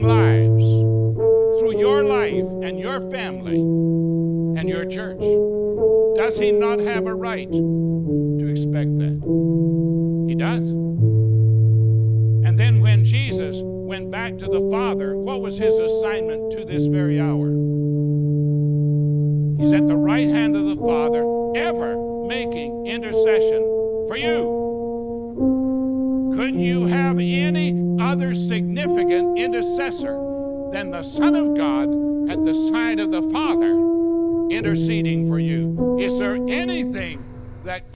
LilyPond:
\new Staff \with { instrumentName = "tuba" } { \time 4/4 \tempo 4 = 52 a,4 a8 gis8 fis4 e4 | fis8 gis8 a8 gis8 fis8 e8 d4 | e4. a,2 fis8~ | fis8 g4 a4 d4.~ |
d4 d'4 ais2 | a4 ais4 c'4 f4~ | f4 f'4 cis'4 d'4 | dis'4 e'4 e4 b4 | }